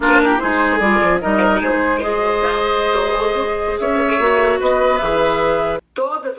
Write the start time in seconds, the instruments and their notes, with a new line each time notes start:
0.00 bassoon A#3, clarinet D4, oboe F4, flute A#4
0.24 oboe G4
0.38 bassoon G#3, clarinet D#4, oboe G#4, flute C5
0.79 bassoon G3, clarinet F4, flute D5
1.02 bassoon F3
1.20 bassoon G3, clarinet D#4, oboe A#4, flute D#5
1.60 bassoon G#3, oboe G#4, flute C5
2.00 clarinet G#4, oboe C5, flute D#5
3.79 bassoon C#4, oboe C#5, flute E5
4.19 bassoon A#3, clarinet F#4
4.59 bassoon B3, oboe B4, flute D#5
4.98 bassoon E3, clarinet G#4, flute E5